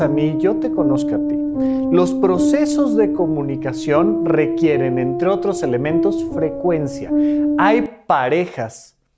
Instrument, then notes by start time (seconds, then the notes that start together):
tuba
0.00 D#4
0.75 D4
1.54 C4
2.35 D4
3.14 D#4
3.94 E4
4.70 F4
5.89 E4
6.31 C#4
7.07 D4